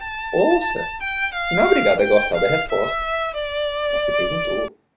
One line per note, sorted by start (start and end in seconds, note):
0.00 1.00 A5
1.00 1.31 G5
1.31 1.99 F5
1.99 2.32 G5
2.34 2.68 F5
2.69 3.33 E5
3.33 4.68 D5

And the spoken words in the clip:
ouça. Você não é obrigado a gostar da resposta, mas você perguntou.